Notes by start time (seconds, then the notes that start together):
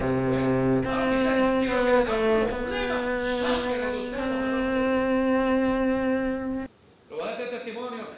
0.00 C3
0.84 C4
1.66 B3
2.06 A3
2.50 B3
4.17 C4